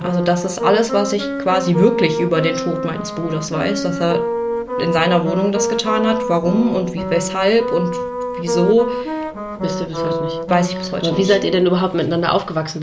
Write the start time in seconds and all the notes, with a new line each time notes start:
0.00 F3
0.57 A#3
0.87 C4
1.17 C#4
1.49 C4
1.72 A#3
2.33 C4
2.92 G#3
3.49 C#4
4.08 A#3
4.66 B3
5.23 F#3
5.53 A#3
5.83 B3
6.41 B2
6.95 F#3
7.57 B3
8.45 A#3
8.76 B3
9.04 D#4
9.34 G#3
9.58 F#3
9.92 E3
10.46 F#3
11.08 B2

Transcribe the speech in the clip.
Also, das ist alles, was ich quasi wirklich über den Tod meines Bruders weiß, dass er in seiner Wohnung das getan hat. Warum und wie, weshalb und wieso Wisst ihr bis heute nicht? Weiß ich bis heute Aber wie seid ihr denn überhaupt miteinander aufgewachsen?